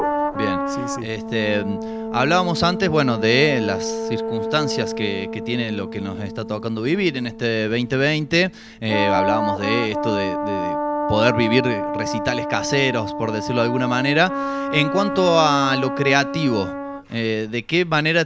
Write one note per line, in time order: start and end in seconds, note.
0.00 0.33 D4
0.33 1.01 C#4
1.01 8.86 A3
8.89 9.59 D4
9.59 9.89 C#4
9.89 14.25 D4
14.25 17.04 C#4